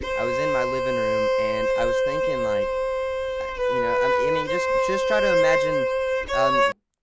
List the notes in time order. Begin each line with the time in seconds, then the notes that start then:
0.02 C5
3.57 B4
4.46 C5
6.28 C#5